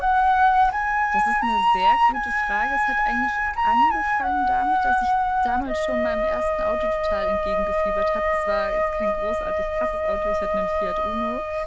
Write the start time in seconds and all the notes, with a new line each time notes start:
0.00 F#5
0.71 G#5
1.41 A#5
2.13 G#5
3.55 A#5
3.90 G#5
4.22 F#5
5.67 D#5